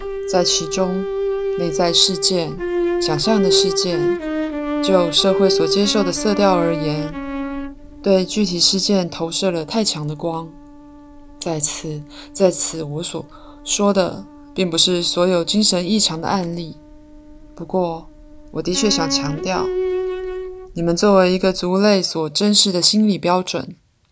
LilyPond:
\new Staff \with { instrumentName = "viola" } { \time 4/4 \tempo 4 = 93 g'1 | f'4 g'4 f'8 dis'8 d'4 | g'4 cis'8 d'4. cis'4 | d'1~ |
d'1~ | d'1~ | d'1~ | d'4 cis'4 fis'2 | }